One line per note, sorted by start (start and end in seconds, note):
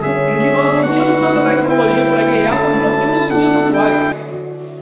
0.00 0.85 C#4
0.00 0.82 G#4
0.00 0.85 C#5
0.00 0.82 E5
0.82 1.66 D#4
0.82 1.66 F#4
0.82 2.47 B4
0.82 1.64 F#5
1.66 2.48 E4
1.66 3.30 E4
1.66 2.51 G5
2.47 3.32 C#4
2.47 4.11 A4
2.47 3.30 A5
3.30 3.72 D4
3.30 4.12 D4
3.30 3.71 F#5
3.72 4.12 E4
3.72 4.12 G5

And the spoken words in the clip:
em que nós não tínhamos tanta tecnologia para guerrear como nós temos nos dias atuais.